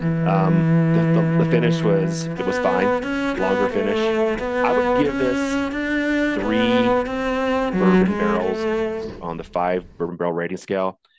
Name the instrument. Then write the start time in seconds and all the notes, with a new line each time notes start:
cello
0.00 E3
2.36 B3
3.02 C#4
3.37 B3
3.70 A3
4.39 B3
5.06 C#4
5.71 D4
6.41 B3
7.05 C4
7.72 F#3
8.07 G#3
8.40 A3